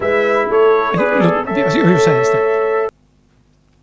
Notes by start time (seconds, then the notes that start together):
0.00 G#3 E4 B4 E5
0.49 A3 A4 C#5
0.94 B3 G#4 B4 D5
1.20 A4
1.44 C#4 A4 C#5 E5
1.94 A3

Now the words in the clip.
eh, jag gör så här istället.